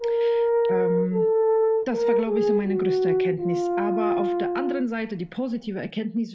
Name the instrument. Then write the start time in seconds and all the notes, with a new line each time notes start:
horn
0.00 A#4
1.11 A4
1.90 A#4
2.26 G#4
2.64 F#4
3.37 F4